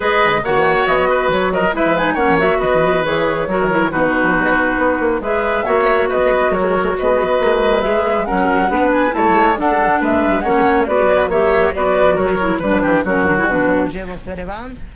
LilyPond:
<<
  \new Staff \with { instrumentName = "flute" } { \time 4/4 \tempo 4 = 138 dis''4 fis''4 dis''4 cis''8 dis''8 | e''8 gis''8 fis''8 e''8 dis''4 cis''4~ | cis''4 b'2. | e''2 dis''4 cis''4 |
dis''2 e''4 fis''4~ | fis''8 gis''8 a''4 fis''4 e''4 | fis''4 d''4 e''4 d''4 | cis''4 b'4 ais'4 b'4 | }
  \new Staff \with { instrumentName = "oboe" } { \time 4/4 b'4 cis''4. b'4 ais'8 | b'4 cis''4 b'2 | ais'4 fis'2. | b'4 cis''4 b'4 ais'4 |
b'2. ais'4 | b'4 cis''4 a'4 b'4 | cis''4 b'4 cis''4 b'4 | ais'4 b'8 g'8 fis'2 | }
  \new Staff \with { instrumentName = "clarinet" } { \time 4/4 gis'4 fis'2. | e'8 dis'8 cis'8 fis'4. gis'4 | fis'8 e'8 dis'2. | gis'4 fis'2.~ |
fis'2 gis'4 cis'4 | d'4 e'4 d'2 | cis'4 fis'4 g'4 fis'4~ | fis'8 e'8 d'4 cis'8 d'16 e'16 d'4 | }
  \new Staff \with { instrumentName = "bassoon" } { \time 4/4 gis4 ais4 b4 fis4 | gis4 ais4 b4 e4 | fis4 b,2 b8 ais8 | gis4 ais4 b4 fis4 |
b4 ais4 gis4 fis4 | b4 a4 d'4 gis4 | ais4 b4 ais4 b4 | fis4 g8 e8 fis4 b,4 | }
>>